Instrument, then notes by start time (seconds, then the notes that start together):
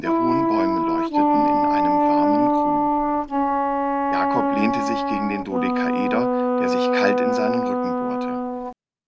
saxophone
0.00 E4
1.08 D4
3.25 C#4
5.47 B3